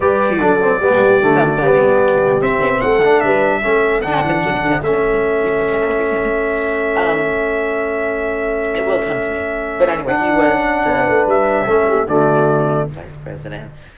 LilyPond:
<<
  \new Staff \with { instrumentName = "trumpet" } { \time 4/4 \tempo 4 = 149 d''1~ | d''2 e''4 fis''4 | e''2 fis''2 | e''1~ |
e''1~ | e''1~ | e''4 fis''2. | e''2 d''2 | }
  \new Staff \with { instrumentName = "horn" } { \time 4/4 b'4 a'4 g'4. fis'8 | g'2. a'4 | b'4 a'2.~ | a'1~ |
a'1~ | a'1~ | a'2. b'4~ | b'4 a'8 g'8 fis'2 | }
  \new Staff \with { instrumentName = "trombone" } { \time 4/4 g'4 d'8 c'8 b4 a4 | b2 c'4. d'8~ | d'4 cis'4 d'2 | cis'1~ |
cis'1~ | cis'1~ | cis'4 d'2.~ | d'4 cis'4 a2 | }
  \new Staff \with { instrumentName = "tuba" } { \time 4/4 g4 fis4 g4 d4 | g2 c'8 b8 a4 | g4 a4 d8 e8 fis8 d8 | a1~ |
a1~ | a1~ | a4 d'4 cis'4 b8 a8 | g4 a4 d2 | }
>>